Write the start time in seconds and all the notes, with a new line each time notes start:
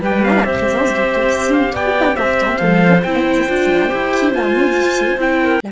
0.00 G3 G4 B4 G5
0.24 F5
0.44 C4 C5 E5
1.52 F5
1.73 B3 D5 G5
2.15 C4 C5 E5
2.57 F3 A4 F5
3.02 C4 E4 G5
3.48 D4 F4
3.89 E4 G4
4.31 F4 G#5
5.17 C4 E4 G5
5.42 A#4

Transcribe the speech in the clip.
on a la présence de toxines trop importantes au niveau intestinal qui va modifier la